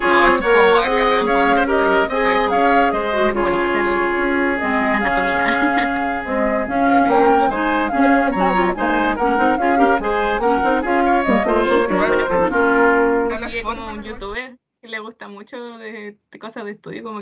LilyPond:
<<
  \new Staff \with { instrumentName = "flute" } { \time 4/4 \tempo 4 = 144 cis''4 fis''2 f''4 | dis''4 gis''4 f''4 dis''4 | cis''2. dis''4 | f''2. dis''4 |
f''4 g''4 gis''4 f''4 | ais''4 gis''4 fis''4 f''4 | gis''4 fis''4 f''4 dis''4 | cis''4 c''4 ais'2 | }
  \new Staff \with { instrumentName = "oboe" } { \time 4/4 gis'4 cis''4 dis''4 cis''8. c''16 | ais'4 dis''4 cis''4 c''4 | gis'1~ | gis'1~ |
gis'4 ais'4 c''4 gis'4 | cis''4 c''4 ais'4 gis'8 ais'8 | c''4 ais'4 gis'8 cis''4 c''8~ | c''8 ais'4 a'8 f'2 | }
  \new Staff \with { instrumentName = "clarinet" } { \time 4/4 f'4 ais'4 gis'2 | g'4 gis'2~ gis'8 fis'8 | f'2. c'4 | cis'2. gis4 |
cis'2 dis'4 cis'4 | fis'8 f'8 dis'4 cis'8 dis'8 f'8 g'8 | gis'4 cis'8 dis'8 f'4 ais8 f'8~ | f'8 fis'4 f'16 dis'16 cis'2 | }
  \new Staff \with { instrumentName = "bassoon" } { \time 4/4 cis'8 c'8 ais4 c'4 cis'4~ | cis'4 c'4 cis'4 gis4 | cis2 cis'4 gis4 | cis2. c'4 |
cis'4 ais4 gis4 cis'4 | fis4 gis4 ais8 c'8 cis'4 | gis4 ais8 c'8 cis'4 g8 a8 | ais8 fis8 dis8 f8 ais2 | }
>>